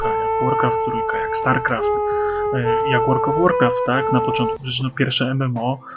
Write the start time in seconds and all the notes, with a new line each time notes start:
0.00 A4
1.77 G#4
2.61 A4
3.47 B4
3.93 A4